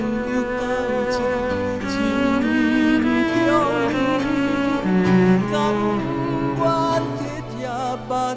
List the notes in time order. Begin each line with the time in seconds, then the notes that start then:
0.00 B3
1.83 C#4
2.42 D#4
3.02 E4
3.61 A#3
3.92 C4
4.23 C#4
4.83 F#3
5.41 G#3
6.02 C#3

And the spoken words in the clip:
友到这珍重，甘愿体贴万